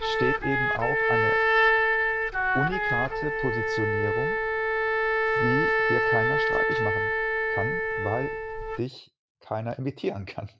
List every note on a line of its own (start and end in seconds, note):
0.00 0.38 A4
0.41 0.79 G#4
0.80 2.32 A4
2.32 2.70 F#4
2.70 3.08 G#4
3.10 8.79 A4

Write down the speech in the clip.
steht eben auch eine unikate Positionierung, die dir keiner streitig machen kann, weil dich keiner imitieren kann.